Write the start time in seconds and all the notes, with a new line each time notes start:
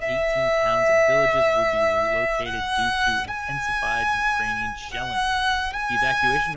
0.00 E5
2.45 F#5
3.27 G#5
4.91 F#5
5.73 G#5